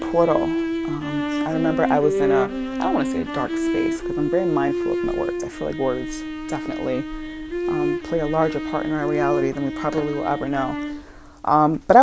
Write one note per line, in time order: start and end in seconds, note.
0.00 1.00 E4
1.01 1.49 D4
1.49 1.99 C4
2.01 2.49 G3
2.49 3.24 C4
3.25 3.48 D4
3.48 3.98 E4
4.01 5.51 F4
5.52 7.50 D#4
7.50 8.00 F4
8.01 9.00 D#4
9.00 9.50 F4
9.54 10.50 D#4
10.50 11.00 D4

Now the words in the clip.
portal. Um, I remember I was in a, I don't want to say a dark space because I'm very mindful of my words. I feel like words definitely um, play a larger part in our reality than we probably will ever know. Um, but I